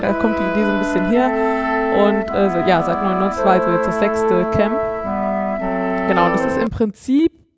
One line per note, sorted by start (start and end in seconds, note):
0.00 1.11 G#3
0.00 0.56 E4
0.00 1.13 B4
0.00 2.78 E5
0.56 1.12 D4
1.12 2.25 A3
1.12 2.23 C4
1.12 2.24 A4
2.25 3.35 G#3
2.25 3.38 B3
2.25 5.60 E4
2.78 3.34 D5
3.35 5.02 A3
3.35 5.03 A3
3.35 3.87 C5
3.87 4.42 A4
4.49 6.14 E5
5.03 5.59 G3
5.03 5.57 B3
5.57 6.14 F#3
5.57 6.67 C4
5.57 6.67 A4
6.14 6.67 E3
6.14 6.39 D5
6.39 6.67 C5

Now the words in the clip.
Da kommt die Idee so ein bisschen her. Und äh, ja, seit 99 war also jetzt das sechste Camp. Genau, und es ist im Prinzip